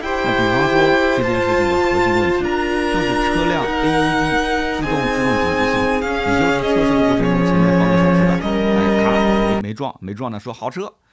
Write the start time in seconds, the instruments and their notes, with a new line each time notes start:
0.00 cello E4, viola G4, violin C5 G5
1.22 cello F4, viola F4, violin A5
2.40 cello D4, violin A#4 A#5
3.62 viola D#4, cello D#4, violin F#5
4.82 cello C4, violin G#4 G#5
6.01 viola C#4, cello C#4, violin F5
6.62 violin D#5
7.19 cello F3, violin C#5
8.41 cello G3, violin A#4 D#5